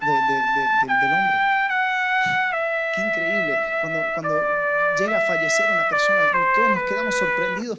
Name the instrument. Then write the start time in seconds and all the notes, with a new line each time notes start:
trumpet
0.00 A5
0.87 G5
1.69 F#5
2.52 E5
4.23 D5
5.07 E5
5.92 D5
6.33 C5
6.75 B4